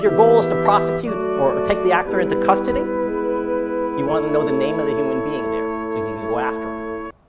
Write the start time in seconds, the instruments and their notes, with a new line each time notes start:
0.00 tuba E3, horn B3, clarinet G4, flute E5
1.03 tuba F#3, horn A3, clarinet F#4, flute D5
2.04 tuba G3, horn B3, clarinet E4, flute B4
3.04 tuba G#3
4.07 horn A3, tuba A3, flute C#5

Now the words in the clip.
your goal is to prosecute or take the actor into custody, you want to know the name of the human being there so you can go after him.